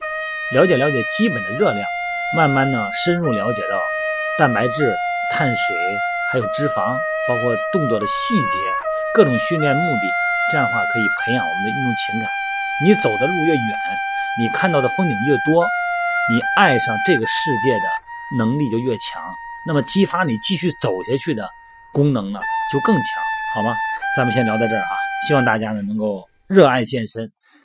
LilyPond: \new Staff \with { instrumentName = "trumpet" } { \time 4/4 \tempo 4 = 75 dis''2 f''2 | dis''2 f''2 | dis''2 cis''4 dis''4 | f''2 g''2~ |
g''2.~ g''8 f''8~ | f''8 g''4 a''4 ais''4.~ | ais''1 | a''2 g''2 | }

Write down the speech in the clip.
了解了解基本的热量，慢慢呢深入了解到蛋白质、碳水，还有脂肪，包括动作的细节，各种训练目的。这样的话可以培养我们的运动情感。你走的路越远，你看到的风景越多，你爱上这个世界的能力就越强。那么激发你继续走下去的功能呢就更强，好吗？咱们先聊到这儿哈，希望大家呢能够热爱健身，